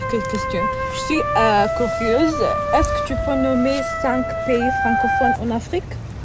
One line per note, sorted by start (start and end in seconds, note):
0.00 1.14 C5
1.14 1.52 D5
1.56 2.31 E5
2.31 3.08 D5
3.08 4.59 E5
4.59 5.36 G5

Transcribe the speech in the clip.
que- question. Je suis euh, curieuse. Est-ce que tu peux nommer cinq pays francophones en Afrique?